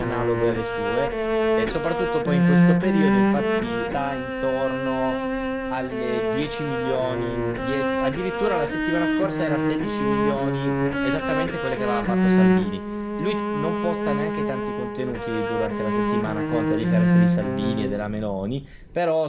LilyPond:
\new Staff \with { instrumentName = "cello" } { \time 4/4 \tempo 4 = 107 ais,4 ais4 a4 ais4 | f4 g4 a8 ais8 c'4~ | c'2~ c'8 a4 ais8~ | ais8 ais,4 c'4 ais4 dis'8~ |
dis'8 dis4 gis4 cis4 cis'8 | c'8 ais8 gis8 fis4 gis4.~ | gis2. ais4 | gis4 dis4 f4 c4 | }